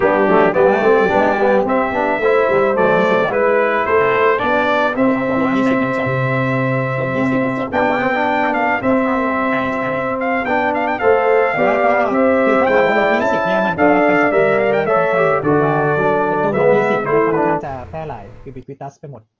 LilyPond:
<<
  \new Staff \with { instrumentName = "trumpet" } { \time 4/4 \tempo 4 = 109 g'4 d''2 e''4~ | e''4 d''4 b'4 c''4 | d''4 e''2.~ | e''2 g''4. f''8 |
e''2~ e''8 f''8 g''8 f''16 g''16 | f''2 e''4 g''4 | a''4 f''4 e''8 f''16 g''16 e''4 | d''2 e''4 c''8 b'8 | }
  \new Staff \with { instrumentName = "horn" } { \time 4/4 d'4 g'2. | c''2 b'4 a'4 | g'1~ | g'1~ |
g'1 | c''4 d''4 c''4. d''8 | e''4 d''2 cis''4 | a'2 b'4 e'4 | }
  \new Staff \with { instrumentName = "trombone" } { \time 4/4 b8 a8 b8 c'8 d'8 b8 c'8 d'8 | e'4 a4 e'2 | d'4 c'2.~ | c'2 d'8 c'16 d'4~ d'16 |
c'2. d'4 | a'4 g'2 e'4~ | e'4 a'4 ais'4 a'8 g'8 | fis'4 d'4 b4 e'8 d'8 | }
  \new Staff \with { instrumentName = "tuba" } { \time 4/4 g8 fis8 g8 a8 b8 g8 c'8 b8 | a8 g8 fis4 gis4 a4 | b4 c'2 c4~ | c4 c'4 b2 |
c'2. b4 | a4 b4 c'4 gis4 | cis'4 d'4 g4 a4 | d4 fis4 gis4 a4 | }
>>